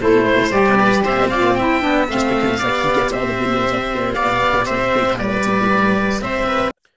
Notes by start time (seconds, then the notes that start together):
0.00 A3 E4 A4 C5
0.25 C5
0.51 G3 G4 D5
0.78 B4
1.03 C4 C5 E5
1.28 F4 D5 F5
1.54 E4 E5 G5
1.81 B3 D4
2.08 A3 C4 F5
2.58 B3 G4 D5
3.10 C4 C5 E5
4.13 B3 D5 F5
4.65 C4 C5 E5
5.18 G3 B4 D5
6.20 C4 C5 E5
6.47 B4